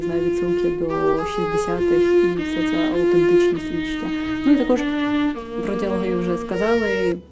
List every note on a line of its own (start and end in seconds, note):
0.00 0.89 F4
0.89 1.18 G4
1.18 1.77 G#4
1.77 2.36 F4
2.37 2.94 D#4
2.94 3.53 F4
3.56 4.75 D#4
4.76 5.35 D4
5.35 6.53 A#3
6.53 7.12 A#4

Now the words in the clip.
знаю, відсилки до 60-х і вся ця аутентичність і відчуття. Ну і також про діалоги вже сказали,